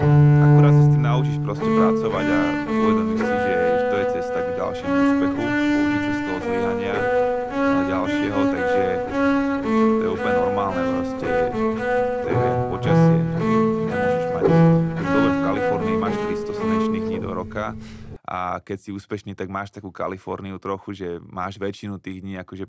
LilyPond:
\new Staff \with { instrumentName = "double bass" } { \time 4/4 \tempo 4 = 112 d2. a4 | d'4 a4 b2~ | b4 cis'4 d'2 | ais4 b4 cis'4 d'8 cis'8 |
b4 cis'4 a4 b4 | c'4 b8 a8 b4 b,4 | e4 a4 b4 e4 | cis'4 b8 a8 gis4 a4 | }